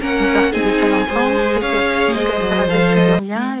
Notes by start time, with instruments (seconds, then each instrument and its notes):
0.00 cello A#3, viola C#4, violin A#4 F#5
0.52 cello C4, viola D#4, violin G#4 G#5
1.07 cello G#3, viola G#4, violin C5
1.60 cello C#4, violin C#5 F5
2.13 cello G#3, violin C5 D#5
2.41 cello F#3
2.66 cello F3, viola A4, violin F5
2.94 violin D#5